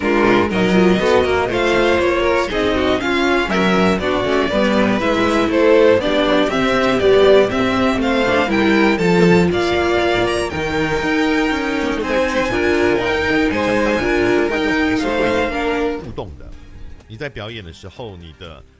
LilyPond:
<<
  \new Staff \with { instrumentName = "violin" } { \time 4/4 \tempo 4 = 120 ais'4 dis''2 f''4 | cis''4 dis''4 f''4 e''4 | d''2 e''4 c''4 | d''4 e''4 d''4 e''4 |
f''4 g''4 a''4 f''4~ | f''8 ais''8 g''2. | gis''2 g''4 gis''4~ | gis''4 g''4 f''2 | }
  \new Staff \with { instrumentName = "violin" } { \time 4/4 f'4 ais'4 a'8 ais'8 c''4~ | c''8 ais'8 gis'8 fis'8 f'4 ais'4 | fis'4 b'2 a'4 | g'1 |
c''4 ais'4 a'4 d''4~ | d''4 ais'2. | c''4 ais'2 c''4 | ais'2 c''4 ais'4 | }
  \new Staff \with { instrumentName = "viola" } { \time 4/4 d'4 dis'8 f'8 fis'4 f'4~ | f'4 dis'4 cis'2 | d'8 cis'8 b4 e'2 | d'4 c'4 g4 c'4~ |
c'8 d'8 e'4 f'2~ | f'4 dis'2.~ | dis'4 f'4 dis'2 | f'4 dis'2 d'4 | }
  \new Staff \with { instrumentName = "cello" } { \time 4/4 gis4 fis4 b8 ais8 a4 | ais4 c'4 cis'4 fis4 | b8 a8 g4 gis4 a4 | b4 c'4 b4 c'4 |
a4 g4 f4 ais4~ | ais4 dis4 dis'4 cis'4 | c'4 d'4 dis'4 gis4 | d'4 dis'4 a4 ais4 | }
>>